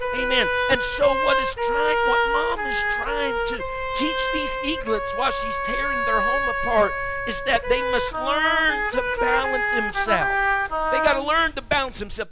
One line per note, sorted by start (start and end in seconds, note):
0.00 1.01 B4
1.01 1.52 C5
1.56 2.56 A#4
2.56 3.06 G#4
3.06 3.57 A#4
3.58 4.85 C5
4.85 7.62 C#5
7.62 8.11 B4
8.11 8.62 D#4
8.68 8.93 G#4
8.93 9.17 B4
9.17 9.42 A#4
9.42 9.92 G#4
9.94 10.06 G4
10.06 10.17 E4
10.17 10.68 G4
10.69 11.20 D#4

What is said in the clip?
Amen. And so what is trying, what mom is trying to teach these eaglets while she's tearing their home apart is that they must learn to balance themselves. They got to learn to balance themselves.